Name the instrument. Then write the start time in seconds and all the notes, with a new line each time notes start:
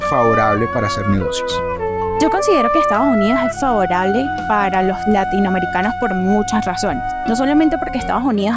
flute
0.00 D5
0.56 C#5
1.19 B4
1.78 A4
2.37 D5
2.93 E5
3.53 F#5